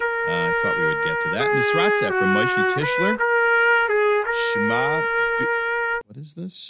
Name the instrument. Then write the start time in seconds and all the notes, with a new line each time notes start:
trumpet
0.00 A#4
1.39 G#4
2.09 F#4
2.81 B4
3.19 A#4
3.88 G#4
4.25 A#4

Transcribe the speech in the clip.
Uh, I thought we would get to that. Misratzeh from Moshe Tischler. Shema, B- what is this?